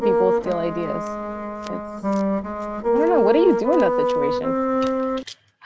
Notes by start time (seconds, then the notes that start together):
0.00 A#3
0.44 G#3
2.01 G3
2.42 G#3
2.82 A#3
3.63 B3
4.41 C4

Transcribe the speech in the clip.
people steal ideas. It's I don't know. What do you do in that situation?